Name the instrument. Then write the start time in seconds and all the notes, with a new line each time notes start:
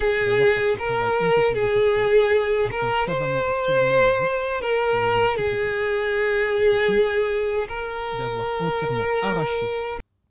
violin
0.00 G#4
0.78 A#4
1.54 G#4
2.71 A#4
3.07 C5
4.61 A#4
5.36 G#4
7.68 A#4